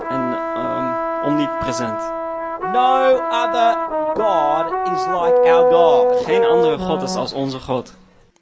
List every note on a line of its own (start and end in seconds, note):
0.00 2.60 E4
2.60 3.13 F#4
3.13 3.90 E4
3.90 4.16 D#4
4.18 4.70 E4
4.70 5.19 F#4
5.19 6.23 B3
6.26 6.76 A#3
6.76 7.28 F#3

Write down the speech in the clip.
en ehm, omnipresent. No other God is like our God. Geen andere God is als onze God.